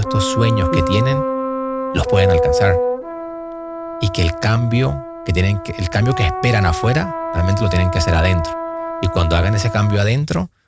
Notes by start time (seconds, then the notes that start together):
0.00 C4
2.01 B3
3.01 E4
6.00 F#4
6.99 E4